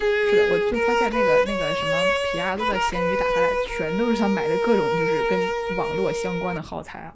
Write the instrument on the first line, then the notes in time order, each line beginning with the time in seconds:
violin
0.00 G#4
0.74 A#4
1.12 B4
1.45 C#5
2.58 B4
2.73 A#4
2.93 B4
3.68 A#4